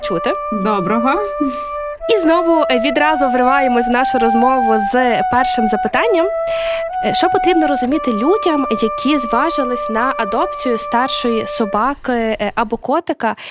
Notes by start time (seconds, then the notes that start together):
0.00 D5
1.99 E5
2.94 F#5
3.95 G5
4.92 F#5
5.91 E5
6.89 F#5
7.90 D5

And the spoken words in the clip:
чути. Доброго. І знову відразу вриваємось в нашу розмову з першим запитанням. Е, що потрібно розуміти людям, які зважились на адопцію старшої собаки е, або котика,